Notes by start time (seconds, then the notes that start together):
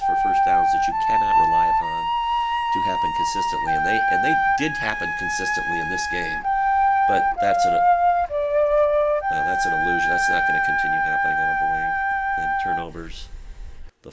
0.00 G5
0.91 A5
1.82 A#5
3.66 G5
4.57 G#5
6.42 G5
7.36 F5
8.29 D5
9.20 G5